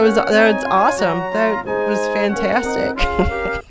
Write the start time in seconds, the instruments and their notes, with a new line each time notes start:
0.00 tuba A#3, trombone C#4, horn C#5, trumpet F#5
0.31 tuba C4, trombone D#4, trumpet G#5
0.64 tuba C#4, trombone F4
0.97 tuba F#3, trombone F#4, trumpet A#5
1.32 trombone F4
1.64 tuba G#3, trombone D#4, horn C5, trumpet G#5
2.28 tuba A#3, trombone C#4, horn A#4, trumpet F#5
2.62 tuba C4, trombone D#4
2.94 tuba C#4, trombone F4, horn G#4, trumpet F5
3.28 trombone G4, horn A#4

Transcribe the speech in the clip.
was that was awesome. That was fantastic.